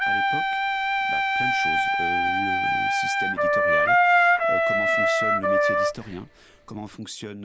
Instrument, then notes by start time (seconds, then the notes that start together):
trumpet
0.00 G5
3.36 D5
3.87 F5
4.39 E5
5.42 D5